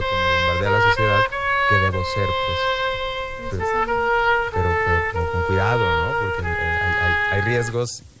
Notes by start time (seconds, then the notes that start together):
0.00 C5
0.65 A#4
0.96 C5
1.31 C#5
1.92 C5
3.58 A4
3.87 A#4
4.52 A4
5.14 A#4
6.43 G#4